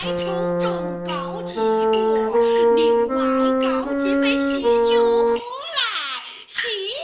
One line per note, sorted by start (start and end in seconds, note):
0.02 1.54 F3
1.54 2.31 A3
2.31 3.07 A#3
3.07 3.84 C4
3.84 4.60 C#4
4.62 5.39 A#3